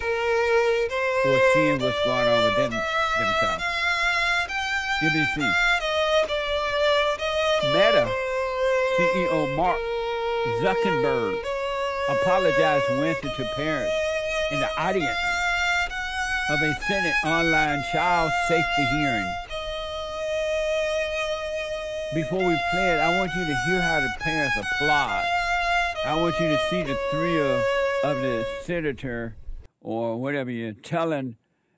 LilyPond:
\new Staff \with { instrumentName = "violin" } { \time 4/4 \tempo 4 = 67 ais'4 c''4 d''4 e''4 | f''4 g''4 f''8 dis''8 d''4 | dis''8 d''8 c''4.~ c''16 ais'4~ ais'16~ | ais'8. cis''2 dis''4~ dis''16~ |
dis''8. f''4 fis''4 gis''8 fis''8 f''16~ | f''4.~ f''16 dis''2~ dis''16~ | dis''4 f''4 fis''4 gis''8 fis''8 | f''4 dis''4 cis''2 | }